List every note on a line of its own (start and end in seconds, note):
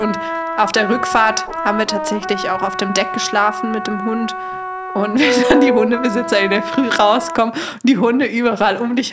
0.00 0.74 E4
0.74 1.48 F#4
1.49 1.86 E4
1.87 2.21 D#4
2.21 5.18 F#4
5.18 5.91 B3
5.91 7.39 E4